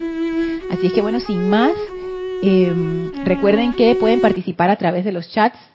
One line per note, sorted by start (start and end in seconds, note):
0.00 0.60 E4
0.60 1.23 F#4
1.24 1.87 G#4
1.88 3.12 F#4
3.12 3.72 C#4
3.72 4.35 F#4